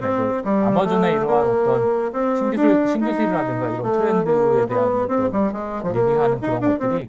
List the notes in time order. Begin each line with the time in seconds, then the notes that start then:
0.00 C4
0.44 G3
0.83 A3
1.26 A#3
2.12 C4
2.55 D4
3.00 D#4
3.82 A3
4.24 A#3
4.68 B3
5.08 C4
5.32 G3
5.52 G#3
5.83 F3
5.93 A#3
6.41 D#4
6.60 D4
6.79 C4